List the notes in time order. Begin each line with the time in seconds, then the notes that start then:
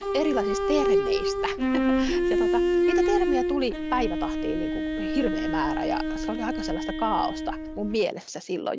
0.01 G4
1.58 C4
2.08 F4
3.72 D#4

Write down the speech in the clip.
erilaisista termeistä. ja tota, niitä termejä tuli päivätahtiin niin kuin hirveä määrä ja se oli aika sellaista kaaosta mun mielessä silloin.